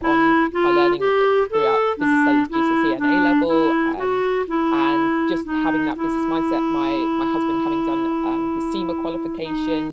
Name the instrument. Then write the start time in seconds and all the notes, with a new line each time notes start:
clarinet
0.01 E4
0.51 F4
0.98 G4
1.49 A4
1.97 D4
2.49 E4
2.96 D4
3.46 E4
3.96 F#4
4.47 E4
5.44 D#4
5.95 E4
9.41 D#4